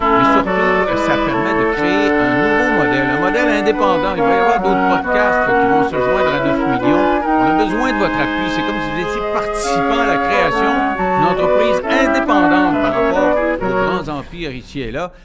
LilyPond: <<
  \new Staff \with { instrumentName = "flute" } { \time 4/4 \tempo 4 = 137 a'8 b'8 d''2 cis''4 | fis''1~ | fis''4. f''4 fis''4 dis''8~ | dis''8 fis''4 dis''4 e''8 fis''8 gis''8~ |
gis''8 g''4 gis''2~ gis''8~ | gis''4 dis''4 f''2 | fis''4 a''4 d''4 e''4 | fis''4 e''4 d''4 cis''4 | }
  \new Staff \with { instrumentName = "oboe" } { \time 4/4 e'4 a'4 b'4 a'4~ | a'1~ | a'8 b'4 cis''4 ais'4 fis'8~ | fis'4. b'4. ais'8 b'8~ |
b'8 ais'4 c''2~ c''8~ | c''2 cis''2~ | cis''2 b'4 a'8 g'8 | fis'4 b'8 cis''8 fis'8 gis'8 ais'4 | }
  \new Staff \with { instrumentName = "clarinet" } { \time 4/4 cis'4 fis'4 e'2 | d'1~ | d'4. cis'8 b8 cis'4 b8~ | b8 cis'4 fis'4 e'4 f'8~ |
f'8 dis'2.~ dis'8~ | dis'8 gis'2.~ gis'8 | cis'4 fis'2 e'4 | d'4. cis'8 d'8 e'8 fis'4 | }
  \new Staff \with { instrumentName = "bassoon" } { \time 4/4 a8 gis8 fis4 gis4 a4 | d2.~ d8 d'8~ | d'8 b4 ais4 fis4 b8~ | b8 ais4 b4 cis'4 d'8~ |
d'8 dis'4 gis2~ gis8~ | gis2 cis'4. b8 | a8 gis8 fis4 b4 cis'4 | d'4 gis8 ais8 b4 fis4 | }
>>